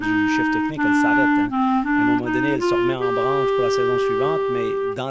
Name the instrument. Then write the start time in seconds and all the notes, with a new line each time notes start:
clarinet
0.00 D#4
0.75 D4
1.49 C4
1.83 D4
2.23 D#4
2.58 F4
2.98 G4